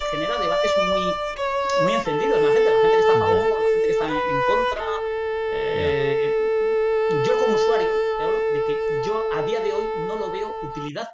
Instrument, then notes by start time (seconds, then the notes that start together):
violin
0.00 D5
1.36 C#5
2.05 A4
4.08 B4
4.78 A4